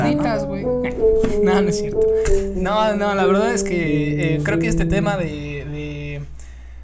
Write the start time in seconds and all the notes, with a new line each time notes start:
0.00 D4
0.29 C#4
0.63 B3
0.99 A3
1.28 G#3
1.94 A3
2.26 G3
2.54 F#3
3.18 G3
3.83 D3
4.48 E3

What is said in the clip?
carnitas, güey. No, no es cierto. No, no, la verdad es que eh, creo que este tema de, de